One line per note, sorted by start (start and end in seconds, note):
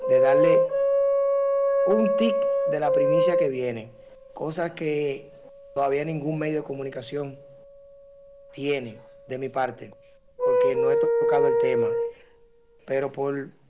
0.00 0.68 C5
0.68 2.80 C#5
2.83 3.51 C5
3.51 10.39 C#5
10.39 10.74 B4
10.74 12.15 A#4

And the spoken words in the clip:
de darle un tic de la primicia que viene, cosas que todavía ningún medio de comunicación tiene de mi parte, porque no he tocado el tema, pero por,